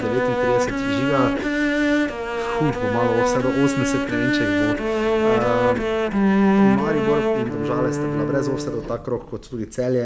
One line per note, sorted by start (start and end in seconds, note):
0.00 0.67 B3
0.69 1.36 C#4
1.42 2.09 D4
2.09 2.73 A#3
2.73 3.40 B3
3.40 4.07 C#4
4.09 4.77 D4
4.78 5.41 A3
5.41 5.75 B3
5.77 6.11 A3
6.12 6.78 G3
6.78 7.46 A3
7.47 8.82 D3